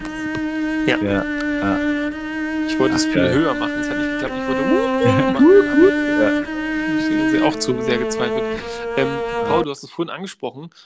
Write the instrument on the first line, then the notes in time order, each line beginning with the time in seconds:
cello
0.00 D#4
1.10 D4
2.12 D#4
3.19 D4
4.28 C4
5.37 D4
6.45 D#4
7.50 A3
8.59 A#3